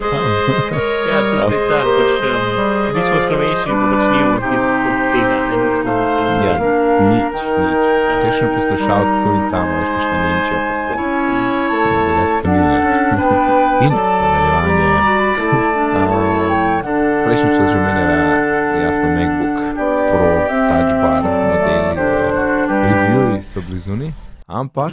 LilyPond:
<<
  \new Staff \with { instrumentName = "flute" } { \time 4/4 \tempo 4 = 82 dis''1 | f''8 dis''8 d''4 c''2 | f''2 g''2 | ais''4 gis''2. |
a''4 fis''4 g''4 a''4 | ais''8. b''16 a''4. g''8 fis''4~ | fis''2. d''4 | e''4 d''4 c''4 b'4 | }
  \new Staff \with { instrumentName = "oboe" } { \time 4/4 c''4 cis''4 c''2 | d''8 c''8 b'4 g'2 | c''4 ais'2.~ | ais'4 c''2 cis''4~ |
cis''4 a'4 b'4 d''4~ | d''2 cis''4 a'4~ | a'2. g'4~ | g'4 a'4 g'8 fis'8 g'4 | }
  \new Staff \with { instrumentName = "clarinet" } { \time 4/4 gis'4 ais'4 gis'8 g'8 gis'4~ | gis'4 d'4 dis'2~ | dis'4 d'4 dis'2~ | dis'2. e'4~ |
e'4 d'2 a'4 | g'8 fis'8 e'8 d'8 e'4 d'4~ | d'1 | c'4. a8 d'2 | }
  \new Staff \with { instrumentName = "bassoon" } { \time 4/4 gis4. g8 gis8 ais8 gis8 g8 | f4 g4 c4 c'8 ais8 | a4 ais4 dis2 | g4 gis2 cis'4 |
a4 d'8 cis'8 b4 fis4 | g4 a2 d4~ | d2. b4 | c'4 fis4 d4 g4 | }
>>